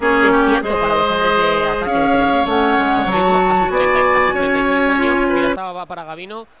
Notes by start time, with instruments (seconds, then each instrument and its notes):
0.00 bassoon A#3, clarinet C#4, oboe G#4, flute C#5
0.31 oboe G4
0.60 bassoon G#3, clarinet G#4, oboe C5, flute D#5
1.85 bassoon C#4, oboe C#5, flute F5
2.46 bassoon A3, clarinet C#4, flute F#5
2.78 bassoon G#3
3.05 bassoon F#3, clarinet F#4, flute A5
3.69 bassoon B3, oboe D5, flute G#5
4.33 bassoon C#4, oboe C#5
4.96 clarinet F4
5.28 oboe B4